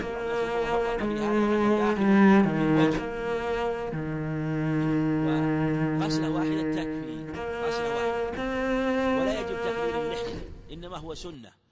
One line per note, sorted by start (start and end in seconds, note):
0.00 0.98 A#3
1.00 1.97 G#3
1.97 2.44 G3
2.44 2.93 D#3
2.97 3.92 A#3
3.92 7.34 D#3
7.34 8.32 A#3
8.36 9.34 C4
9.34 10.33 A#3